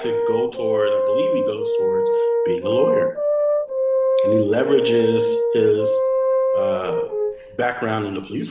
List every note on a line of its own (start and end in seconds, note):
0.00 0.53 A#4
0.54 1.57 C5
1.57 2.61 A#4
2.61 3.13 C5
3.14 3.67 D5
3.68 4.47 C5
4.47 5.76 A#4
5.76 6.81 C5
6.84 7.08 A#4
7.08 7.35 G#4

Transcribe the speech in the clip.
to go towards, I believe he goes towards being a lawyer. And he leverages his uh, background in the police